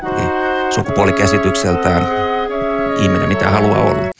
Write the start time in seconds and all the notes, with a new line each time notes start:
0.00 D#4 F#4 C5 F#5
0.83 C#4 G#4 C#5 E5
1.66 C4 A4 D#5 F#5
2.07 G#4
2.47 C#4 C#5 E5
2.88 D#5
3.30 F#3 A4 E5
3.71 F#4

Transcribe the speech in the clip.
Oli sukupuolikäsitykseltään ihminen, mitä haluaa olla.